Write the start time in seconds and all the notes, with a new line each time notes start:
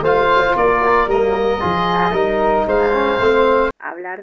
0.00 A3 F4 C5 F5
0.56 A#3 A#4 D5
1.06 G3 A#3 D#5
1.60 F3 F4 G#4
2.12 G3 D#4 A#4
2.66 G#3 C5 F5
2.92 C#4
3.19 A3 C4